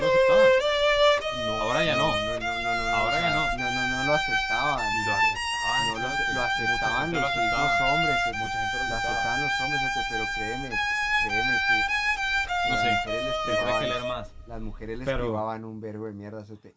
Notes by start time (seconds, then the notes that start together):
0.00 C5
0.59 D5
1.21 D#5
2.40 F5
3.57 G5
4.78 A5
5.35 A#5
5.95 G5
7.13 F5
8.32 G5
10.71 G#5
11.29 G5
11.88 G#5
12.16 G5
12.48 F5
13.06 D#5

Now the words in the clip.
lo aceptaba. No, Ahora ya no. No, no, no, no, no, Ahora o ya sea, no. No, no, no lo aceptaban. Lo aceptaban. No lo, lo aceptaban gente lo los aceptaba. mismos hombres. cerote. Mucha gente lo Lo aceptaba. aceptaban los hombres, cerote, pero créeme, créeme que, que No las sé, mujeres les privaban, que leer más. las mujeres les Pero- privaban un verbo de mierda, cerote.